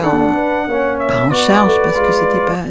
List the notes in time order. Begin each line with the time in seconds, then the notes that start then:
0.00 D4 A4 F#5
0.33 B4
0.67 A#3 C#4 C#5
0.99 E5
1.28 B3 F#4 B4 D5
1.65 A3
1.94 G#3 F4